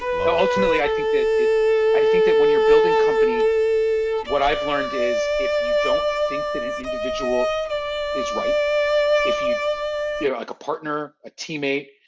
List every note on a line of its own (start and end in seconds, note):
0.00 0.82 B4
0.82 4.25 A4
4.26 6.83 D5
6.83 7.68 D#5
7.68 10.25 D5